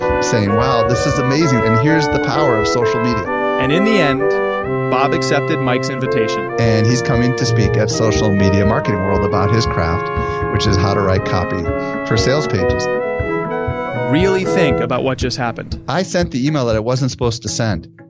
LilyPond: <<
  \new Staff \with { instrumentName = "trumpet" } { \time 4/4 \tempo 4 = 129 b'4 cis''4 d''4 e''4 | fis''4 e''4 c''4 d''4 | e''4 d''4 e''2~ | e''4 c''4 d''2~ |
d''4 dis''2 c''4 | cis''1 | dis''4 e''2 dis''4 | e''4 fis''2 e''4 | }
  \new Staff \with { instrumentName = "horn" } { \time 4/4 fis'4 cis''4. b'8 a'4~ | a'4 gis'4 a'4 g'4~ | g'1~ | g'4 f'2. |
gis'4 g'4 ais'4 gis'4~ | gis'1~ | gis'2 fis'2 | gis'4 a'8 b'16 cis''16 b'8 a'8 gis'4 | }
  \new Staff \with { instrumentName = "trombone" } { \time 4/4 d'4 fis'2 e'4 | d'8. cis'16 b4 e'4 d'4 | c'4 b4 c'2~ | c'2 ais2~ |
ais2 dis'2 | f'1 | c'4 cis'2 b4~ | b8 e'4. dis'4 b4 | }
  \new Staff \with { instrumentName = "tuba" } { \time 4/4 b4 ais4 b4 cis'4 | d'4 e'4 a4 b4 | c'4 g4 c2~ | c4 a4 ais2 |
ais,4 dis4 g4 gis4 | cis2. f4 | gis4 cis'4 ais4 b4 | gis8 e8 b4 b,4 e4 | }
>>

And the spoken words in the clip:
saying, wow, this is amazing. And here's the power of social media. And in the end, Bob accepted Mike's invitation. And he's coming to speak at Social Media Marketing World about his craft, which is how to write copy for sales pages. Really think about what just happened. I sent the email that I wasn't supposed to send.